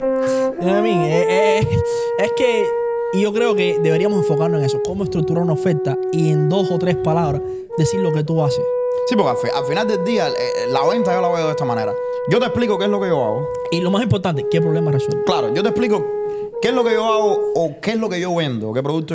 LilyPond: \new Staff \with { instrumentName = "horn" } { \time 4/4 \tempo 4 = 109 c'4 f'4 a'4 ais'4~ | ais'2 gis'2~ | gis'4 fis'2.~ | fis'2 ais'4 b'4~ |
b'1~ | b'1~ | b'2 gis'2~ | gis'2 ais'4 gis'4 | }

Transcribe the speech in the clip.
You know what I mean? Eh, eh, eh, es que y yo creo que deberíamos enfocarnos en eso. Cómo estructurar una oferta y en dos o tres palabras decir lo que tú haces. Sí, porque al, fi- al final del día, eh, la venta yo la veo de esta manera. Yo te explico qué es lo que yo hago. Y lo más importante, ¿qué problema resuelve? Claro, yo te explico qué es lo que yo hago o qué es lo que yo vendo, qué producto